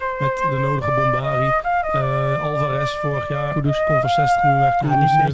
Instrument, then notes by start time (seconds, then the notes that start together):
flute
0.00 C5
0.80 D5
1.22 D#5
1.63 F5
1.83 D#5
2.01 D5
3.65 D#5
4.02 F5
4.88 G5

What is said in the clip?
met de nodige Bombari. eh, Alvarez vorig jaar Kudus. kon voor 60 miljoen weg. ja niet inderdaad.